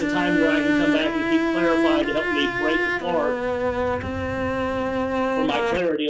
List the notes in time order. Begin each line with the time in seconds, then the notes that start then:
0.00 D4
1.01 E4
2.03 F4
3.00 B3
4.01 C4
5.49 A#3